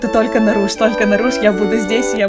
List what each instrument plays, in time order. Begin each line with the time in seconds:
0.00 bassoon A3, horn E4 C#5, violin A5
0.74 bassoon B3, horn D4 B4, violin G5
1.14 bassoon C#4, horn E4
1.46 bassoon D4, horn F#4 A4, violin F#5
1.86 horn G4 B4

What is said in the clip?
ты только нарушь, только нарушь, я буду здесь, я